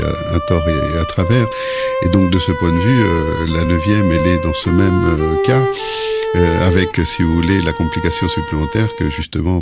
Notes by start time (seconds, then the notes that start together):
0.00 D5
1.17 C5
2.31 B4
3.48 C5
4.64 F4
5.18 G4
5.78 A4
6.94 A#4